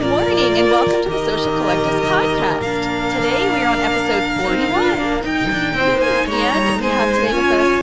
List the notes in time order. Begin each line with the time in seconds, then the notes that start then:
0.00 A#3 F4 A#4 D5
1.07 D#3 G4 D#5
2.61 A#3 D4 F5
4.44 C4 D#4
4.71 D4 F4
4.96 A#3 D4
5.20 D#4 G5
5.51 D4
5.73 C4 C5
5.97 A#3 G#5
6.25 G#3 C#5 A#5
6.52 G3
6.79 G#3 C5 G#5
7.31 C#4 F4 C#5